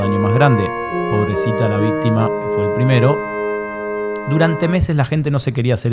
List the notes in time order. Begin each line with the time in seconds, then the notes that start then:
0.00 A#3 F4 A#4 C#5
0.89 F3 G#4
1.30 G3 D#4 A#4
1.76 D#3
2.16 G#3 G#4 C5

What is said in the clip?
daño más grande, pobrecita la víctima, fue el primero, durante meses la gente no se quería hacer